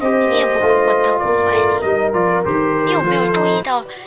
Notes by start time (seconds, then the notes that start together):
0.00 C4 G4 C5 D#5
0.29 A#3
0.61 A3 F4
1.19 A#3 A#4 D5
1.50 A3
1.81 G3 D#4 D#5
2.13 F3 F4 D5
2.43 D#3 G4 C5
3.01 F3 F4 A4
3.33 D#4